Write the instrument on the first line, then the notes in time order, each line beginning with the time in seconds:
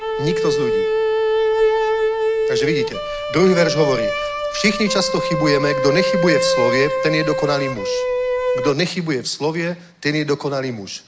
violin
0.00 A4
2.93 D5
4.85 C5
7.77 B4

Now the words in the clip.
Nikto z ľudí. Takže vidíte, druhý verš hovorí, všichni často chybujeme, kdo nechybuje v slově, ten je dokonalý muž. Kdo nechybuje v slově, ten je dokonalý muž.